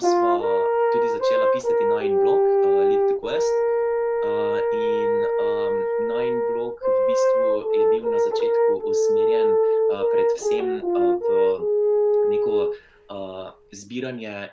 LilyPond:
\new Staff \with { instrumentName = "horn" } { \time 4/4 \tempo 4 = 150 f'4 ais'2 c''4 | ais'4 g'2. | ais'1~ | ais'1~ |
ais'4 c''2 a'4 | ais'8. a'16 ais'4 a'2~ | a'4 ais'4 gis'8 fis'8 f'4 | ais'4 gis'2. | }